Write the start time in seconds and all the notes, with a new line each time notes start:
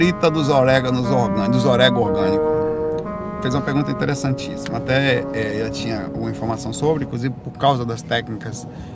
0.00 G#3
1.02 G3
2.02 D#3
3.03 G#3
4.06 C#3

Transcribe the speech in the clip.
dos orégãos orgânicos, orgânicos fez uma pergunta interessantíssima. Até é, já tinha uma informação sobre, inclusive por causa das técnicas